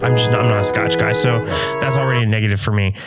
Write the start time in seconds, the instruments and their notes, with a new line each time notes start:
0.00 tuba G#3, trombone B3, horn D#4, trumpet G#4
0.35 tuba F#3
0.73 tuba E3, horn G#4, trumpet B4
1.11 tuba D#3
1.48 tuba C#3, trombone E4, horn A#4, trumpet C#5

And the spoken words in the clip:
I'm just not, I'm not a Scotch guy, so that's already a negative for me.